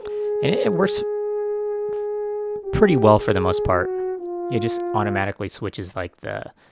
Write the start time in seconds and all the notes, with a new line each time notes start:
0.00 G#4
2.62 G4
3.16 G#4
3.69 F#4
4.18 F4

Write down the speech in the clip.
and it, works pretty well for the most part. It just automatically switches like the